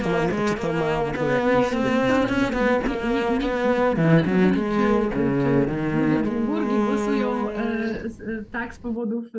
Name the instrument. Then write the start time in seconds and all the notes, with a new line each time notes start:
cello
0.00 A#3
0.31 G#3
0.57 A#3
1.16 B3
1.72 C4
2.28 C#4
2.52 B3
2.86 A#3
3.41 B3
3.96 E3
4.25 F#3
4.54 G#3
5.13 C#3
5.68 D#3
6.24 G#3